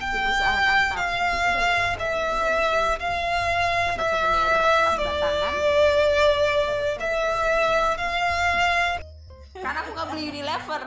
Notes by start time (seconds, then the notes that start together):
0.00 G5
0.96 F5
1.99 E5
3.00 F5
3.98 E5
4.98 D5
7.00 E5
7.97 F5